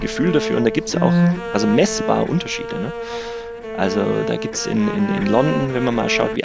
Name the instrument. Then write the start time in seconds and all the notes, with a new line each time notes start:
cello
0.00 A3
0.94 F3
1.35 A#3
1.82 A3
2.28 A#3
3.62 A3
4.55 A#3
4.76 G#3
4.99 G3
5.24 C4
5.69 A#3
5.93 A3